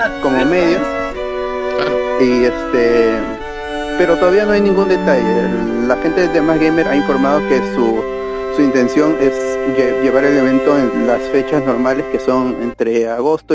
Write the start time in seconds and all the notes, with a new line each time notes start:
0.00 A#3 C#4 C#5 F#5
0.57 E5
1.12 B3 F#4 B4 D5
2.23 C#4 E4 E5
2.88 A4
3.38 D4 F#5
4.53 F#3 A5
5.66 B3 G4 G5
6.78 G3 G4 B4
7.93 C4 C5 E5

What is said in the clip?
como medios Claro. y este pero todavía no hay ningún detalle la gente de Más Gamer ha informado que su su intención es lle- llevar el evento en las fechas normales que son entre agosto